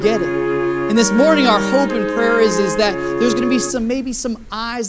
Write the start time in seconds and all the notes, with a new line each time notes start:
0.00 C#3 F4 G#4 C#5
0.95 G3 D#4 A#4
1.87 G#3 G#4 C5
2.81 C#3 F4 C#5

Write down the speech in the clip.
get it. And this morning, our hope and prayer is, is that there's going to be some, maybe some eyes